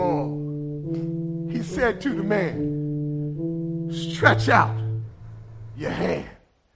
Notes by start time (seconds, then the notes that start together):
0.00 D3
0.83 E3
1.70 F#3
2.08 E3
2.52 D3
3.35 E3
4.20 A2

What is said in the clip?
all, he said to the man, Stretch out your hand.